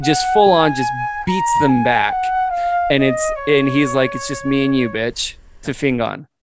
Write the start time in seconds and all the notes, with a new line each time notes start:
0.00 F#5
0.40 G#5
1.27 A#5
1.67 G#5
2.10 F#5
2.50 F5
2.96 D#5
3.35 C#5